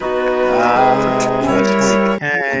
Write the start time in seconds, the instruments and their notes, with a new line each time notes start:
0.00 cello B3, trombone D#4, clarinet F#4, violin B4
0.73 cello G#3, clarinet G#4
1.45 cello G3, trombone E4, clarinet A#4, violin C#5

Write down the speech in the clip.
Uh, two weeks 2010.